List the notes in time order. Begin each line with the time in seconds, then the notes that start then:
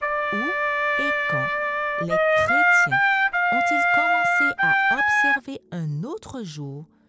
0.01 D5
2.09 D#5
2.47 F5
2.90 G5
3.32 F5
4.57 G5
4.96 G#5